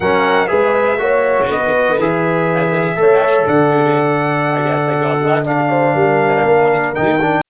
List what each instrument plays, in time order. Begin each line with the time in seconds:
0.00 tuba F#3, trombone C#4, horn A#4, trumpet F#5
0.47 tuba G#3, trombone G#4, horn B4, trumpet E5
0.98 tuba A#3, trombone F#4, horn C#5
1.47 tuba B3, horn B4, trumpet D#5
1.98 tuba E3, trombone G#4, trumpet E5
2.96 tuba A3, trombone A4, horn C#5
3.46 tuba D3, horn D5, trumpet F#5
5.21 horn D#5
5.45 trombone D4, horn D5, trumpet F5
5.70 horn C5
5.94 tuba G3, horn A#4
6.43 tuba A#3
6.95 tuba D#3, trombone D#4, trumpet G5
7.21 trombone D4